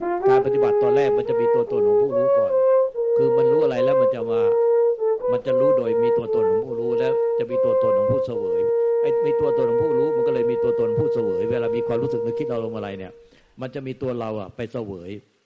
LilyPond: \new Staff \with { instrumentName = "horn" } { \time 4/4 \tempo 4 = 144 f'8 g'8 gis'2 ais'4 | gis'4 cis''4 c''4 ais'4~ | ais'4 c''4 ais'2 | a'8 b'8 c''4 ais'4 a'4 |
ais'2 c''2 | ais'1~ | ais'1~ | ais'1 | }